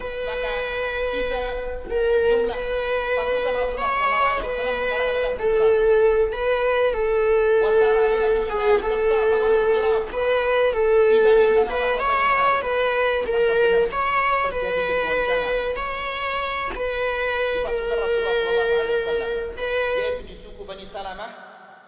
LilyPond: \new Staff \with { instrumentName = "viola" } { \time 4/4 \tempo 4 = 95 b'2. ais'4 | b'2 cis''4 b'4~ | b'8 a'4. b'4 a'4~ | a'4. gis'8 a'2 |
b'4 a'4. b'8 cis''4 | b'4 ais'4 cis''4 b'4~ | b'4 cis''4. b'4. | ais'2. b'4 | }